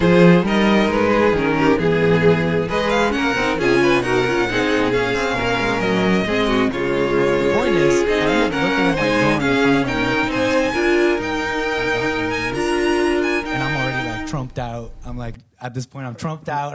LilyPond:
<<
  \new Staff \with { instrumentName = "violin" } { \time 4/4 \tempo 4 = 134 c''4 dis''4 b'4 ais'4 | gis'2 dis''8 f''8 fis''4 | gis''4 fis''2 f''4~ | f''4 dis''2 cis''4~ |
cis''2 dis''8 f''8 fis''4 | gis''4 f''4 g''4 gis''4~ | gis''4 g''2~ g''8 gis''8 | ais''4. gis''8 g''2 | }
  \new Staff \with { instrumentName = "violin" } { \time 4/4 gis'4 ais'4. gis'4 g'8 | gis'2 b'4 ais'4 | gis'8 b'8 ais'4 gis'2 | ais'2 gis'8 fis'8 f'4~ |
f'4 gis'2 ais'4 | c''4 gis'4 ais'4 c''4 | ais'1~ | ais'1 | }
  \new Staff \with { instrumentName = "viola" } { \time 4/4 f'4 dis'2 cis'4 | b2 gis'4 cis'8 dis'8 | f'4 fis'8 f'8 dis'4 cis'4~ | cis'2 c'4 gis4~ |
gis4 f'4 dis'4 cis'4 | dis'4 cis'4 dis'2 | f'4 dis'2. | f'2 dis'2 | }
  \new Staff \with { instrumentName = "cello" } { \time 4/4 f4 g4 gis4 dis4 | e2 gis4 ais8 c'8 | cis'4 dis'8 cis'8 c'4 cis'8 c'8 | ais8 gis8 fis4 gis4 cis4~ |
cis4 cis'4 c'4 ais4 | gis4 cis'2 c'4 | d'4 dis'2. | d'2 dis'2 | }
>>